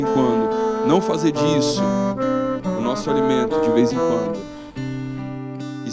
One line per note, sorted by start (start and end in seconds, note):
0.00 1.30 A3
1.33 1.74 D3
1.74 2.15 G3
2.15 2.58 C4
2.64 2.81 F#3
2.81 3.02 G#3
3.05 3.48 A3
3.49 3.92 D#3
3.93 4.37 E3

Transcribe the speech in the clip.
em quando, não fazer disso o nosso alimento de vez em quando. E